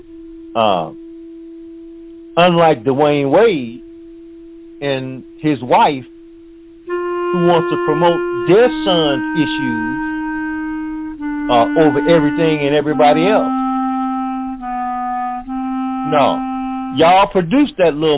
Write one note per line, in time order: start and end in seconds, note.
0.00 6.86 E4
6.86 8.58 F4
8.58 11.15 D#4
11.17 12.86 D4
12.86 14.58 C4
14.58 15.43 B3
15.44 17.15 C4